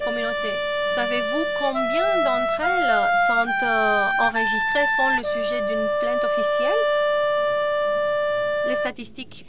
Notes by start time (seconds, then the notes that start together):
0.00 D5
1.73 E5
2.61 F5
3.45 G5
4.33 A5
5.22 D5